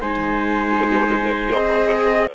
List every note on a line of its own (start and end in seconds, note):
0.00 1.53 G#3
0.00 1.52 D#4
0.00 1.92 C5
0.00 1.53 G#5
1.52 2.27 C4
1.52 2.27 G#4
1.52 2.27 D#5
1.93 2.27 D#5